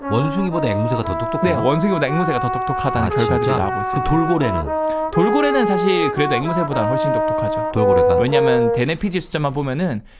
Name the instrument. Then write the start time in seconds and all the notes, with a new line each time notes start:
trombone
0.00 C#4
0.50 D#4
1.02 E4
2.06 F#4
3.09 G#4
3.61 F#4
4.38 E4
4.65 D#4
5.12 G#4
6.16 F#4
6.44 E4
6.71 D#4
7.74 B3
8.29 A#3